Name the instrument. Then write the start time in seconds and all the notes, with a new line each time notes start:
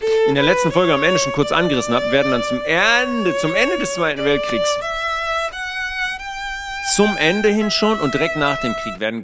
violin
0.01 A4
0.36 B4
0.70 C#5
1.41 D5
2.76 C#5
4.16 D5
4.81 E5
5.52 F#5
6.18 G5
7.60 E5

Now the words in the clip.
in der letzten Folge am Ende schon kurz angerissen habe, werden dann zum Ende, zum Ende des Zweiten Weltkriegs, zum Ende hin schon und direkt nach dem Krieg werden